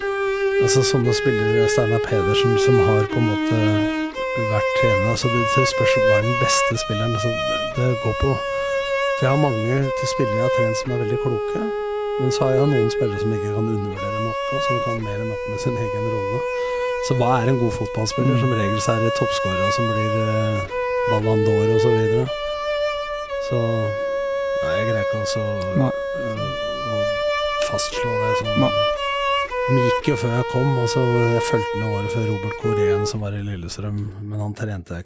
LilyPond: \new Staff \with { instrumentName = "violin" } { \time 4/4 \tempo 4 = 58 g'4 gis'4 g'4 dis'4 | c''4 cis''8 c''8 cis''8 dis''4 cis''8~ | cis''4. c''4 gis'4.~ | gis'4. cis''4 b'4.~ |
b'4. cis''2~ cis''8 | b'8 a'4 d''4 cis''4.~ | cis''4. d''4. b'8 d''8 | cis''8 b'8 ais'2~ ais'8 gis'8 | }